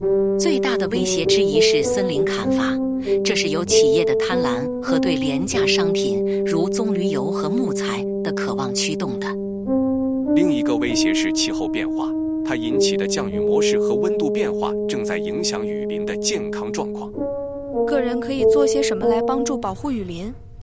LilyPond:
\new Staff \with { instrumentName = "tuba" } { \time 4/4 \tempo 4 = 98 g4. fis8 g8 a8 b8 g8 | c'4 g4 a4 b4 | c'4 g2.~ | g2.~ g8. c'16~ |
c'8. d'4 dis'2~ dis'16~ | dis'8. g4 gis2~ gis16~ | gis1 | cis'4 ais4 a4 ais4 | }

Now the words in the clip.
最大的威胁之一是森林砍伐，这是由企业的贪婪和对廉价商品如棕榈油和木材的渴望驱动的。另一个威胁是气候变化，它引起的降雨模式和温度变化正在影响雨林的健康状况。个人可以做些什么来帮助保护雨林？